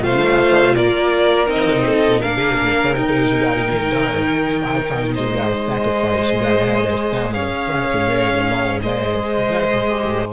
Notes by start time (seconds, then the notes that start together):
0.00 A3 F4 C5 F5
0.75 A#3 A#4 D5
1.46 C4 D#4 D#5
1.85 A4
2.20 A#3 D4 A#4 F5
2.94 D#4 G5
3.71 D#3
5.14 G#3 C5 D#5
5.87 G#4
7.32 C#4 C#5 F5
8.81 G#3 C5 D#5
9.89 G4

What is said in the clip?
when you have certain elements in your business, certain things you got to get done. A lot of times you just got to sacrifice. You got to have that stamina Right. to be able to long last. Exactly. You know